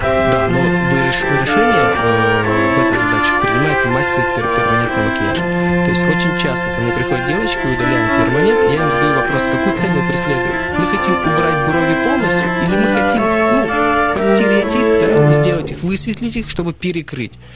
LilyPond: <<
  \new Staff \with { instrumentName = "clarinet" } { \time 4/4 \tempo 4 = 123 e''4 a''2 f''4 | g''4 a''2 g''4 | a''4 g''2 a''4~ | a''2~ a''8 g''8 a''4~ |
a''2 g''2 | a''2. g''4~ | g''4 a''4 g''8 f''8 e''4 | f''4 e''8 d''8 cis''4 d''4 | }
  \new Staff \with { instrumentName = "viola" } { \time 4/4 c''2. d''4~ | d''4 cis''4 d''4. c''8~ | c''4 d''4 c''2~ | c''1 |
e''4 a'4 d''4 c''4~ | c''2 d''2 | c''2 b'4 cis''4 | d''4 ais'4 a'2 | }
  \new Staff \with { instrumentName = "cello" } { \time 4/4 g'4 f'4. g'8 a'4 | ais'4 e'4 f'4 g'4 | f'2 e'4 f'4~ | f'1 |
e'4 f'2 e'4 | f'1 | e'4 f'8 e'8 d'4 a'4~ | a'4 g'8 f'8 e'4 f'4 | }
  \new Staff \with { instrumentName = "double bass" } { \time 4/4 c'4 f4 f'8 e'8 d'8 c'8 | ais4 c'4 d'4 e'4 | f'4 ais4 c'4 f4~ | f2 f'4. e'8 |
d'8 cis'8 d'8 c'8 ais4 c'4 | f4 f'8 e'8 d'8 c'8 ais4 | c'4 f4 g4 a4 | d'4 g4 a4 d4 | }
>>